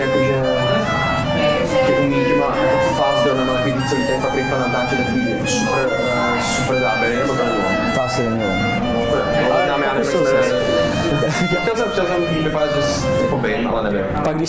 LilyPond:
\new Staff \with { instrumentName = "violin" } { \time 4/4 \tempo 4 = 143 c''4 d''4 e''4 d''4 | c''4 b'4 c''4 d''4 | dis''4 ais''4 g''2~ | g''4 gis''4 f''2 |
g''4 e''2. | f''4 d''2. | c''4 d''4 dis''4 f''4 | dis''2 d''4 c''4 | }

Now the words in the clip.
jako, že, umí těma jako fast dronema, takový ty celý tady fakt rychle natáčet, takový super, uh, super záběry, nebo to on? To asi. No, Ale znám, já nevím, jmenuje. Chtěl jsem, chtěl jsem vypadat, že jako vím, ale nevím. Pak když